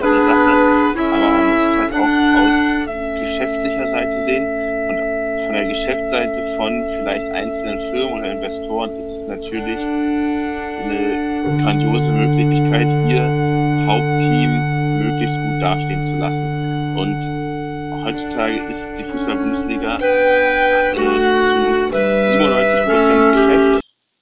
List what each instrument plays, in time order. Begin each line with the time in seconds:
0.00 double bass B3, clarinet D4 G#4, violin B4
0.94 double bass C#4, clarinet E4 A4, violin E5
1.91 clarinet D4, double bass D4, violin F#5
2.86 double bass A3, clarinet C#4, violin E5
9.51 double bass D4, clarinet D4, violin F#5
11.46 double bass D3
18.13 double bass D4
19.07 double bass C#4
19.99 double bass B3, clarinet B4, violin G5
20.94 double bass A3, clarinet F#4, violin F#5
21.91 double bass G3, clarinet B4, violin E5
22.86 double bass A3, clarinet C#4 A4
23.34 clarinet G4